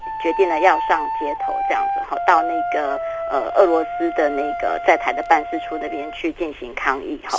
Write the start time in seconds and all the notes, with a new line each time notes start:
0.00 A5
1.37 G5
2.09 F5
2.78 E5
3.46 F5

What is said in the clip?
决定了要上街头，这样子哈，到那个呃俄罗斯的那个在台的办事处那边去进行抗议哈。